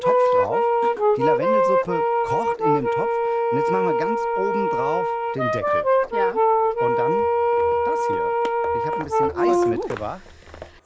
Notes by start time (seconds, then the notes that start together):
0.00 B4
0.49 A#4
0.95 G#4
1.17 A#4
1.38 C5
1.87 A#4
2.58 A4
2.81 A#4
5.37 D#5
5.60 D5
5.83 C5
6.10 A#4
6.32 A4
6.74 A#4
9.08 A4
9.33 F4